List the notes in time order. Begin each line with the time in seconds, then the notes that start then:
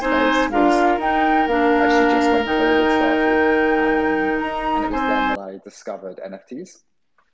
0.00 C4 D#4 C5 G#5
0.50 D4 F4 A#4 F5
0.98 D#4 G5
1.46 A#3 D4 F5
2.44 D#3 D#4 G5
4.39 D#4 A#5
4.91 C4 C5 G#5